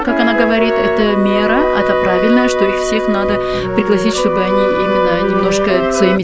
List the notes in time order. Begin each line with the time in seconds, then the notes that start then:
0.00 C#4 E4
0.06 G#4 E5
0.31 B3
0.53 A#3 F#4 C#5
1.04 B3 B4 D#5
3.61 F#3 A#4 C#5
4.12 B3 B4 D5
5.17 G3 G4
5.66 C4 C5 E5
5.92 B4